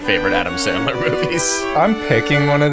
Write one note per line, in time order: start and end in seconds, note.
0.00 0.45 B3
0.00 0.45 D4
0.00 0.45 B4
0.00 0.45 G5
0.45 0.89 A#3
0.45 0.90 C#4
0.45 0.90 C#5
0.45 0.89 F#5
0.89 1.34 B3
0.89 1.35 F#4
0.89 1.60 B4
0.89 1.31 D5
1.31 1.79 E4
1.31 1.80 G4
1.31 1.76 G5
1.60 1.82 C#5
1.79 2.68 D4
1.79 2.68 A4
1.79 2.68 D5
1.79 2.68 F#5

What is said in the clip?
favorite Adam Sandler movies. I'm picking one of